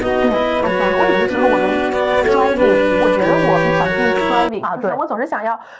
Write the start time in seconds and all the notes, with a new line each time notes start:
0.00 B3 D#4 F#4 D#5
0.30 E4 B4
0.64 F#3 F#4 C#5
0.95 A#4
1.27 B3 D4 F#4 B4
1.92 B3 D5
2.22 A3 C#4 C#5
2.55 G3 D4 B4
2.90 F#3
3.20 E3 G4 C#5
3.83 F#3 F#4 A#4
4.19 E4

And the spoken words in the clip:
对，花自然。我有的时候我们 striving，我觉得我比小静 striving，、啊对就是我总是想要，